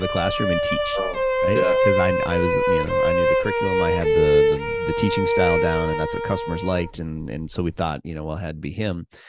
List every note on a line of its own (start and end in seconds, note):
0.00 1.13 D5
1.13 2.28 C5
2.28 2.86 B4
2.88 3.43 C5
3.43 4.01 A#4
4.03 4.59 A4
4.59 6.89 A#4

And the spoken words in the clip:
the classroom and teach. Oh, right? Yeah. Because I I was, you know, I knew the curriculum, I had the the the teaching style down and that's what customers liked. And and so we thought, you know, well, it had to be him.